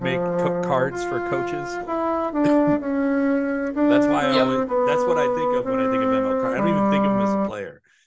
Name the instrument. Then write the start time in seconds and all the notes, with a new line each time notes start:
bassoon
0.00 F3
0.89 F4
1.86 E4
2.33 D4
2.80 C#4
3.74 D4
4.20 C4
4.67 B3
5.64 C4
6.56 G3